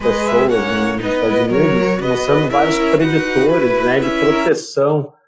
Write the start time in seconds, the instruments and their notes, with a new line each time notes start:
0.00 cello G#3, viola G#4, violin B4 D#5
0.26 violin E5
0.48 cello A#3, viola C#4, violin C#5 F#5
0.97 cello B3, viola D#4, violin B4 D#5
1.22 viola E4
1.48 cello F#3, viola F#4, violin A#4 C#5
2.00 cello B3, violin B4 D#5
2.50 cello C#4, viola E4, violin A#4 E5
2.97 cello D#4, viola F#4, violin B4 F#5
3.48 cello E4, violin B4
3.99 cello C#4, viola E4, violin E5
4.26 violin A#4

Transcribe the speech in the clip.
pessoas nos Estados Unidos, mostrando vários preditores né, de proteção,